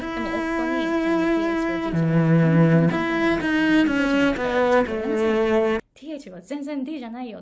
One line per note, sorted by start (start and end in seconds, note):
0.00 1.92 E4
1.92 2.89 E3
2.91 3.39 E4
3.40 3.86 D#4
3.86 4.35 C#4
4.36 4.85 B3
4.87 5.80 A3